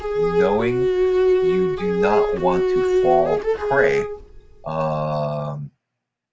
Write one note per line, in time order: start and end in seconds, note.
0.00 0.59 G#4
0.59 1.77 F#4
1.77 2.36 G#4
2.37 3.26 F#4
3.26 3.41 G#4
3.43 3.58 A4
3.58 4.17 G#4